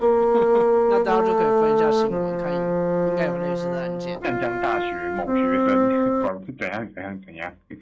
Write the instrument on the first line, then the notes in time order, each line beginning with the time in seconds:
bassoon
0.00 A#3
1.05 A3
2.09 F3
4.20 F4
5.25 C4